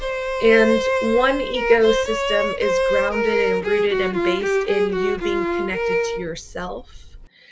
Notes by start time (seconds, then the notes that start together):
0.00 C5
1.54 A#4
1.82 C5
2.05 C#5
2.60 C5
3.10 A#4
3.63 G#4
3.90 F#4
4.13 F4
4.41 G4
4.67 G#4
4.92 F#4
5.20 F4
5.71 A#4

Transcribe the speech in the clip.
And one ecosystem is grounded and rooted and based in you being connected to yourself